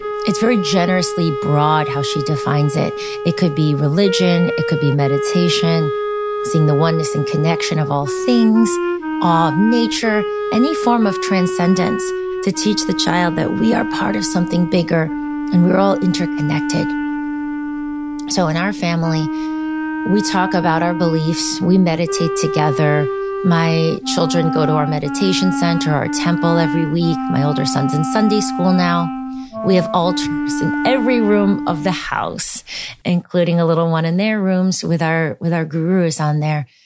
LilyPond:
\new Staff \with { instrumentName = "clarinet" } { \time 4/4 \tempo 4 = 60 gis'1 | ais'4 gis'2. | fis'8 f'8 dis'4 gis'4 fis'4~ | fis'8 dis'2~ dis'8 d'4~ |
d'2. dis'4~ | dis'2 g'2 | c'4 cis'4 d'4 c'4~ | c'4. a8 d'2 | }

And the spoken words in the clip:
it's very generously broad how she defines it. It could be religion. It could be meditation, seeing the oneness and connection of all things, awe of nature, any form of transcendence to teach the child that we are part of something bigger and we're all interconnected. So in our family, we talk about our beliefs. We meditate together. My children go to our meditation center, our temple every week. My older son's in Sunday school now. We have altars in every room of the house, including a little one in their rooms with our, with our gurus on there.